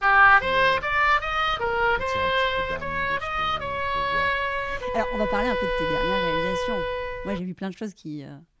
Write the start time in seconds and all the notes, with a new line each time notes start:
0.01 G4
0.40 C5
0.82 D5
1.20 D#5
1.59 A#4
1.99 C5
2.80 C#5
3.20 D#5
3.59 C#5
4.80 B4